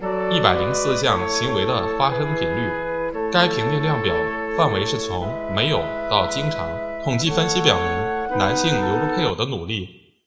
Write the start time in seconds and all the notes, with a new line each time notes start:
0.00 F#3 F#4 A4 D5
0.52 G#3 B4
1.03 A3 E4 C#5
1.57 A4
2.08 E3 G#4 B4
3.12 A3 A4 C#5
5.19 G#3 B4 E5
7.25 A3 C#5 F#5
8.28 B3 D#4 B4
8.80 A4